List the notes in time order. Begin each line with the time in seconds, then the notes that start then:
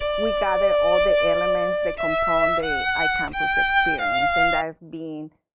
0.00 D5
1.98 E5
2.62 F#5
3.32 G5
3.98 F5